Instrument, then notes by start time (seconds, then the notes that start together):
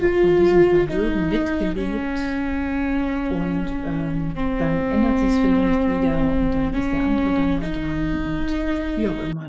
viola
0.00 F4
0.88 D#4
1.75 C#4
4.35 C4
6.73 C#4
7.61 D#4